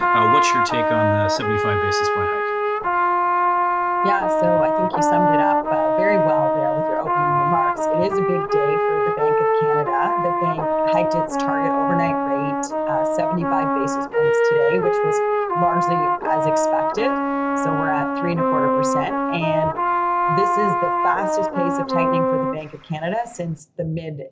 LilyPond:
\new Staff \with { instrumentName = "trombone" } { \time 4/4 \tempo 4 = 85 f'4 dis'4 gis'2 | f'2 dis'4 d'4 | dis'2 f'4 dis'8 g'8 | gis'4 a'4 f'4 dis'4 |
cis'2 dis'4 cis'4 | ais'4 gis'4 f'4 dis'4 | cis'2 c'4 cis'8 dis'8 | f'2 dis'8 cis'8 c'4 | }